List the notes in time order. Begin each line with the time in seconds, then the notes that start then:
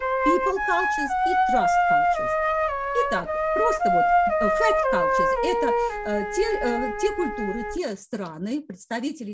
0.00 C5
0.55 G#5
1.07 F#5
1.60 F5
2.14 D#5
2.68 C#5
3.25 D#5
3.79 F5
4.29 D#5
4.83 C5
5.36 A#4
5.88 G#4